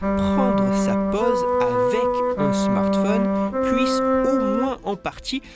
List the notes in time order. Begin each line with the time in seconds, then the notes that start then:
0.01 G3
1.17 B3
2.35 G3
3.51 C4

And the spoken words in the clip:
prendre sa pause avec un smartphone puisse au moins en partie